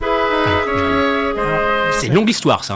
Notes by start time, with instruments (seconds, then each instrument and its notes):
0.00 bassoon E4, clarinet G#4, oboe B4, flute E5
0.30 bassoon D#4
0.65 bassoon C#4, oboe C#5
1.34 bassoon G#3, oboe C5, flute D#5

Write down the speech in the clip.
Alors, Jérémy. C'est une longue histoire, ça.